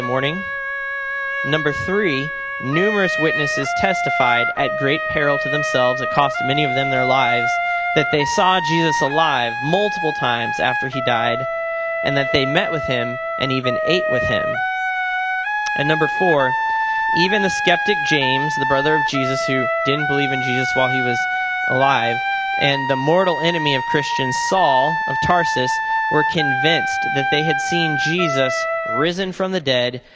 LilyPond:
\new Staff \with { instrumentName = "trumpet" } { \time 4/4 \tempo 4 = 66 cis''2. dis''4 | f''4 dis''2 f''4~ | f''4 ais''4 gis''2 | e''2. dis''4 |
fis''4 gis''4 a''4 gis''4 | a''4 e''4 fis''2 | g''4 ais''2 a''4~ | a''4 g''2 e''4 | }